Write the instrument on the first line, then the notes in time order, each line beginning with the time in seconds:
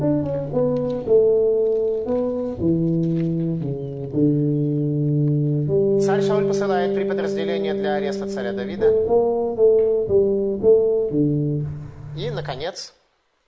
tuba
0.00 D4
0.23 C#4
0.52 B3
1.06 A3
2.05 B3
2.60 E3
3.60 C#3
4.13 D3
5.67 G3
8.79 A3
9.07 A#3
9.56 A3
10.08 G3
10.61 A3
11.10 D3